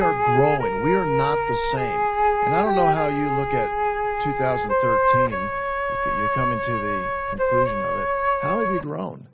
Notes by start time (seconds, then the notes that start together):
0.00 G#4
0.59 A#4
1.76 G#4
2.65 G4
2.95 G#4
4.69 C5
5.30 C#5
7.38 C5
7.64 C#5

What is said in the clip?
are growing. We are not the same. And I don't know how you look at 2013. You're coming to the conclusion of it. How have you grown?